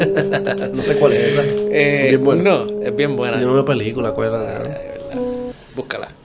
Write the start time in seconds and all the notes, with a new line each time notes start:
0.00 G3
0.80 G#3
3.96 C#4
5.14 B3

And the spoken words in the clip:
no sé cuál es, ¿verdad? Eh, Bien buena. No, es bien buena. Yo no veo película, Ay, acuérdate. de verdad. Búscala.